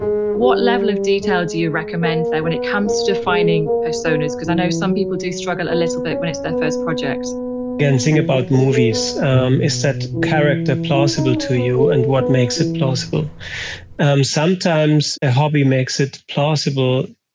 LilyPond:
\new Staff \with { instrumentName = "tuba" } { \time 4/4 \tempo 4 = 148 gis4 g2 gis4~ | gis4 ais4 b4 ais4 | gis4 ais4 b4 e4 | fis2 b4 cis'4 |
b1 | e8 fis8 gis8 a8 b4 b,4~ | b,4 e2 e'8 dis'8 | cis'8 b8 a4 b4 e4 | }